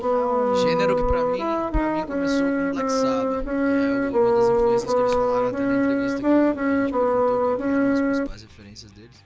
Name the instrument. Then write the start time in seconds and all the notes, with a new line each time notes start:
bassoon
0.00 B3
1.37 E4
1.71 D#4
2.07 C#4
2.75 C4
3.44 C#4
4.12 A#3
4.86 B3
5.51 C#4
6.22 D4
6.55 C#4
6.91 B3
7.58 C#4